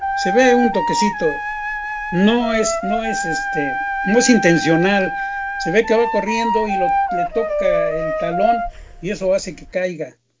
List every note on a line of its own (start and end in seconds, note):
0.00 0.72 G5
0.72 1.12 A#5
1.12 2.37 G#5
2.39 2.80 E5
2.80 3.01 F5
3.02 5.82 G5
5.82 6.24 A5
6.25 6.66 A#5
6.67 7.07 G5
7.07 7.28 F5
7.31 7.48 D#5
7.48 7.90 D5
7.90 8.30 D#5
8.30 8.72 F5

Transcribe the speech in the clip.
Se ve un toquecito. No es, no es este, no es intencional. Se ve que va corriendo y lo, le toca el talón y eso hace que caiga.